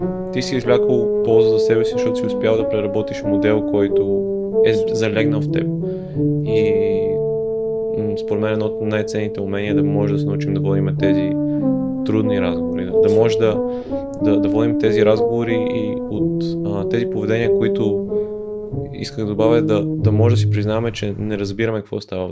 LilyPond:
\new Staff \with { instrumentName = "tuba" } { \time 4/4 \tempo 4 = 93 fis4 gis4 a4 b4 | cis'4 d'4 g4 a4 | d8 e8 fis8 d8 a2~ | a2. d4~ |
d4 d'4 c'4 b4 | a4 b8 cis'8 d'4 gis8 ais8 | b4 e4 fis4 g4 | gis4 cis4 dis4 gis,4 | }